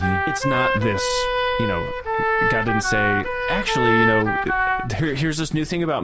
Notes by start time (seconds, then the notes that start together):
0.00 G4
0.40 C5
0.80 B4
2.05 A4
2.66 G4
2.82 F#4
3.24 B4
3.67 A4
4.25 G4
4.47 F#4